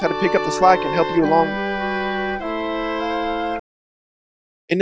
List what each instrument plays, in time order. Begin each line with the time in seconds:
0.00 bassoon D3, clarinet F#4, oboe D5, flute A5
0.61 oboe C5
1.20 bassoon G3, oboe B4, flute G5
1.53 clarinet G4
1.77 clarinet F#4
2.38 bassoon A3, clarinet E4, oboe C5, flute E5
2.99 flute F5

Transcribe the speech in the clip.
had to pick up the slack and help you along. And